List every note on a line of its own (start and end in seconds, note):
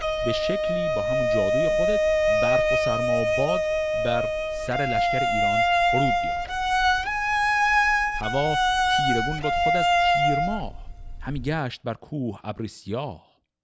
0.00 4.71 D#5
4.72 6.48 F5
6.48 7.05 F#5
7.05 8.22 G#5
8.22 9.40 F#5
9.42 10.59 F5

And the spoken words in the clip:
به شکلی با همون جادوی خودت برف و سرما و باد بر سر لشکر ایران فرود بیار. هوا تیرگون بود خود از تیر ماه همی گشت بر کوه ابر سیاه.